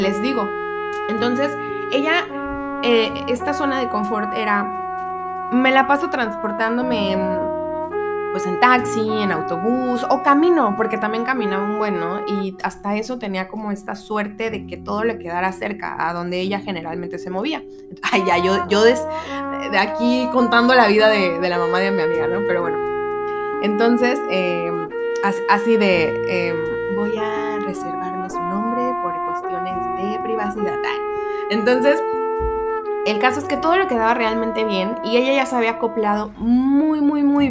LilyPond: \new Staff \with { instrumentName = "trombone" } { \time 4/4 \tempo 4 = 53 gis'2 cis'4 fis'4~ | fis'4. e'8 dis'4 gis'4 | fis'2 gis'4 fis'4~ | fis'1 |
f'8 dis'8 cis'8 dis'8 f'8 cis'8 ais'4 | gis'2 ais'2 | gis'8 fis'8 f'4 fis'4 gis'4 | a'4 gis'8 fis'8 e'2 | }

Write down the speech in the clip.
les digo. Entonces, ella, eh, esta zona de confort era, me la paso transportándome pues en taxi, en autobús o camino, porque también caminaba un buen, ¿no? Y hasta eso tenía como esta suerte de que todo le quedara cerca, a donde ella generalmente se movía. Ay, ya, yo, yo de aquí contando la vida de, la mamá de mi amiga, ¿no? Pero bueno. Entonces, em, así de, em, voy a reservarme su nombre por cuestiones de privacidad. Entonces, el caso es que todo lo quedaba realmente bien y ella ya se había acoplado muy, muy, muy